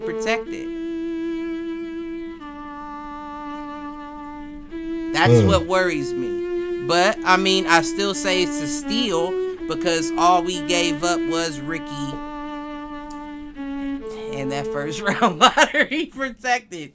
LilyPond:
\new Staff \with { instrumentName = "viola" } { \time 4/4 \tempo 4 = 124 a4 e'2.~ | e'4 d'2.~ | d'4.~ d'16 e'2 f'16~ | f'2~ f'8. e'4~ e'16~ |
e'8. d'4. cis'8 fis'4 e'16~ | e'4.~ e'16 d'4 e'4 d'16~ | d'1 | cis'4 a2. | }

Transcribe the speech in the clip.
protected. That's Mm. what worries me. But I mean, I still say it's a steal because all we gave up was Ricky and that first round lottery protected